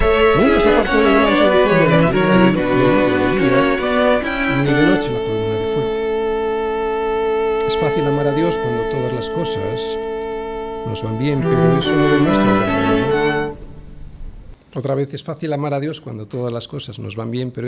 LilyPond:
<<
  \new Staff \with { instrumentName = "violin" } { \time 4/4 \tempo 4 = 142 e''2 fis''8 e''8 d''4 | cis''8 d''16 e''16 cis''4 b'2 | cis''4 d''4 g''4 fis''4 | e''1~ |
e''1~ | e''1~ | e''1 | fis''4 e''2 fis''4 | }
  \new Staff \with { instrumentName = "violin" } { \time 4/4 cis''4 gis'4 cis''4. b'8~ | b'4 ais'4 fis'2~ | fis'2 e'4 a'4~ | a'1~ |
a'1~ | a'1~ | a'2. g'4 | fis'4 b'4 a'2 | }
  \new Staff \with { instrumentName = "viola" } { \time 4/4 a'4 e'8 d'8 cis'4 d'8 fis'8 | g'8 cis'8 fis'8 e'8 d'2 | cis'4 b4 e'4 d'4 | cis'1~ |
cis'1~ | cis'1~ | cis'1 | d'2 cis'4 a4 | }
  \new Staff \with { instrumentName = "cello" } { \time 4/4 a4 cis'8 b8 ais4 b4 | e4 fis4 b,4 b4 | ais4 b4 cis'4 d'4 | a1~ |
a1~ | a1~ | a2. e4 | d4 g4 a4 d4 | }
>>